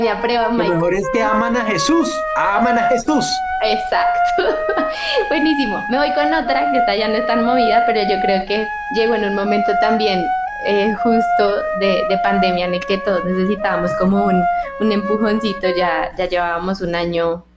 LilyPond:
\new Staff \with { instrumentName = "flute" } { \time 4/4 \tempo 4 = 119 ais'2 c''4 cis''4 | dis''4 f''4 fis''4.~ fis''16 f''16~ | f''8. dis''4 gis''2 fis''16~ | fis''8. f''4 dis''4 f''4 fis''16~ |
fis''8. gis''2 f''4 fis''16~ | fis''8. gis''4 f''4 dis''4~ dis''16 | f''4 cis''2 dis''4 | f''4 cis''2 c''4 | }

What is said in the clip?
me aprueba Mike. Lo mejor es que aman a Jesús, aman a Jesús. Exacto. Buenísimo. Me voy con otra que está ya no es tan movida, pero yo creo que llegó en un momento también eh, justo de, pandemia en el que todos necesitábamos como un, un empujoncito. Ya, ya llevábamos un año,